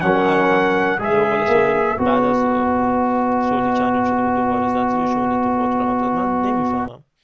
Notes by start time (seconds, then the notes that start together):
0.00 F#3 C#4 A#4 F#5
0.98 G#3 G#4 B4 E5
1.48 A#3
1.98 B3 F#4 D#5